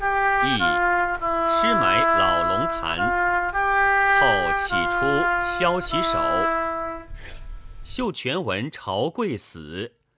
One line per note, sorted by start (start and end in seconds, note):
0.00 0.58 G4
0.58 1.17 F4
1.20 2.96 E4
2.96 3.52 F4
3.52 4.69 G4
4.69 5.87 F4
5.89 7.07 E4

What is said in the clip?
亦失埋老龙潭。后起出萧其首。秀全闻朝贵死，